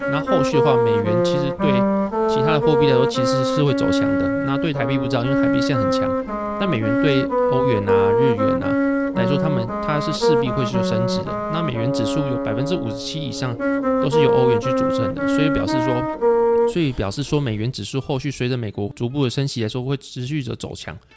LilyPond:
\new Staff \with { instrumentName = "bassoon" } { \time 4/4 \tempo 4 = 115 cis'8 c'8 ais4 f4 g4 | a4 ais4 c'4 cis'4~ | cis'4 cis4 cis'4 c'4 | gis4 cis'4 b4 ais4 |
c'8 cis'4 fis4 gis4 ais8 | gis8 fis4 gis4 cis4.~ | cis2 cis'8 c'8 ais4 | c'4 cis'4 dis'4 ais4 | }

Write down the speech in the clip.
那后续的话，美元其实对其他的货币来说，其实是会走强的。那对台币不知道，因为台币现在很强。那美元对欧元啊、日元啊来说，他们它是势必会是升值的。那美元指数有百分之五十七以上都是由欧元去组成的，所以表示说，所以表示说，美元指数后续随着美国逐步的升息来说，会持续着走强。